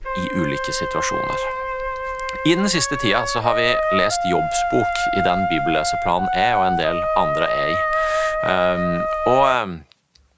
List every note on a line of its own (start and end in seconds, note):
0.04 2.72 C5
2.72 3.40 C#5
3.41 4.09 D#5
4.09 6.13 F5
6.15 6.82 F#5
6.82 9.55 D#5